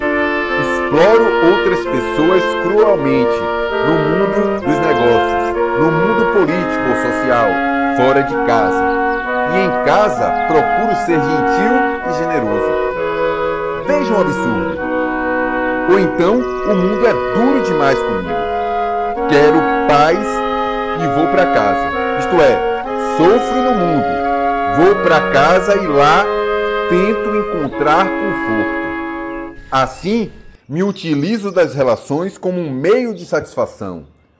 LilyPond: <<
  \new Staff \with { instrumentName = "flute" } { \time 4/4 \tempo 4 = 65 d''2 c''4 d''4 | dis''4 f''4 cis''4 dis''4 | f''4 fis''4 dis''4 f''4 | fis''4 dis''4 cis''4.~ cis''16 b'16~ |
b'4.~ b'16 dis''2 f''16~ | f''8. fis''4 gis''4 f''4 fis''16~ | fis''8. gis''8 fis''8 f''4~ f''16 dis''4~ | dis''2 cis''2 | }
  \new Staff \with { instrumentName = "oboe" } { \time 4/4 a'4 ais'4 c''4 ais'4~ | ais'4 c''4 ais'4 gis'4~ | gis'4 fis'2 gis'4 | fis'4. b'4. ais'4 |
fis'4.~ fis'16 b'2~ b'16~ | b'8. cis''4 dis''4 cis''4~ cis''16~ | cis''8. dis''4. cis''4.~ cis''16 | c''2 gis'2 | }
  \new Staff \with { instrumentName = "clarinet" } { \time 4/4 f'1 | g'4 f'2 dis'4 | cis'2 b2 | cis'4 b8 fis'8 gis'4 fis'8 e'8 |
dis'4.~ dis'16 fis'2 gis'16~ | gis'8. cis'4 gis'2 ais'16~ | ais'8. gis'2~ gis'16 ais'4 | gis'2 e'2 | }
  \new Staff \with { instrumentName = "bassoon" } { \time 4/4 d'8 c'8 ais4 a4 ais4 | a8 g8 a4 ais4 c'4 | cis'4 ais4 b4 gis4 | ais4 b8 dis8 e4 fis4 |
b,2 b8. ais4 gis16~ | gis8. ais4 c'4 cis'4 c'16~ | c'16 ais8 c'4 cis'4~ cis'16 fis4 | gis2 cis2 | }
>>